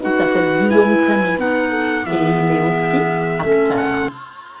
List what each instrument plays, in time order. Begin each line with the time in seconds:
0.00 tuba D#4, clarinet F#4, horn B4, trumpet F#5
0.68 clarinet E4, tuba E4, trumpet G#5
1.36 tuba B3, clarinet D#4, trumpet F#5
1.70 horn A4
2.05 tuba E3, clarinet B3, horn G#4, trumpet E5
3.41 tuba A3, clarinet C#4, horn A4
3.76 trumpet F#5